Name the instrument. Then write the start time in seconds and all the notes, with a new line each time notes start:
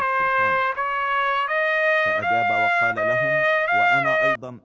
trumpet
0.00 C5
0.75 C#5
1.47 D#5
2.22 F5
2.96 D#5
3.67 F5
4.04 D#5